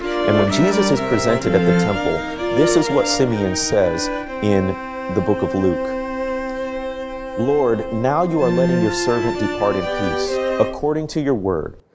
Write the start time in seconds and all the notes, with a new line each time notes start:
0.00 A#3 D4 F4 D5
0.24 A3
0.48 G3 A#4 E5
0.71 D5
0.95 C3 C4 E5
1.41 F3 A4 F5
1.88 A#3 D4 A#4
2.15 D#4
2.37 F4 D5
2.85 D4 F5
3.30 D#4 G5
3.79 D4 E4 B4
4.27 C4 C5
8.37 F3 F4 A5
8.86 F4
9.09 E4
9.33 D4 D5
9.62 C4
9.79 B3 G4 G5
10.26 C4 C5
10.33 D#5